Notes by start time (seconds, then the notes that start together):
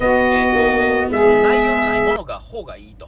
0.00 B3 F#4 D#5
0.53 A#3
1.09 G#3 G#4 E5